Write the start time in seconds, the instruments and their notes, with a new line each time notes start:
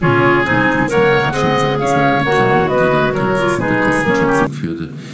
0.01 bassoon C#4, clarinet F4, oboe G#4, flute C#5
0.43 bassoon C4, clarinet D#4, flute G#5
0.88 bassoon A#3, clarinet A#4, oboe C#5, flute F#5
1.32 bassoon C4, clarinet G#4, oboe D#5
1.78 bassoon C#4, oboe C#5, flute F5
2.24 bassoon A#3, clarinet F#4, flute F#5
2.67 bassoon B3, oboe B4, flute D#5
3.12 bassoon F#3, oboe A#4, flute C#5
3.38 clarinet F4
3.59 bassoon G#3, clarinet D#4, oboe G#4, flute B4
4.02 bassoon A#3, clarinet C#4, flute C#5
4.26 oboe G4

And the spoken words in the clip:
keine großen Überraschungen sein. Das war ja die Planung, die dann zu der Kostenschätzung führte.